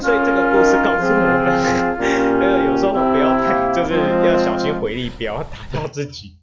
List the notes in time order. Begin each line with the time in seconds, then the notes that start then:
0.00 C#3 C#4 F4 A#4
0.52 D#3
0.97 F3 C4 G#4
1.97 A#2 C#4 G4
2.92 C3 C4 E4
3.42 A#3
3.88 F3 G#3 C4 F4